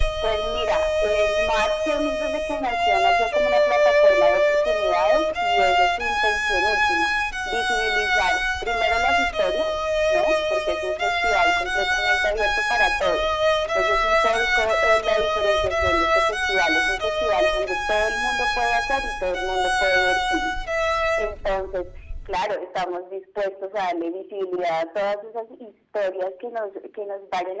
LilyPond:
\new Staff \with { instrumentName = "violin" } { \time 4/4 \tempo 4 = 90 dis''1 | f''4 d''2 dis''4 | f''4 gis''2 fis''4~ | fis''4 f''4 dis''2~ |
dis''8 f''4 fis''4 gis''4 dis''8~ | dis''8 e''4 fis''8 e''8 dis''4 e''8~ | e''8 fis''4 dis''4 gis''4.~ | gis''4 fis''2 e''4 | }